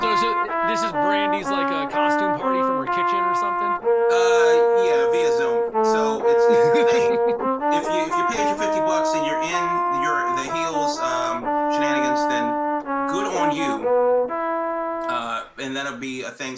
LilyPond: \new Staff \with { instrumentName = "trombone" } { \time 4/4 \tempo 4 = 126 f'4 e'4 d'4 cis'4 | d'4 c'4 f'2 | ais1 | a4 ais2~ ais8 c'8 |
d'8 dis'8 f'8 d'8 dis'2 | f'2 e'8 d'8 e'4 | d'2. cis'4 | d'8 cis'8 b4 e'2 | }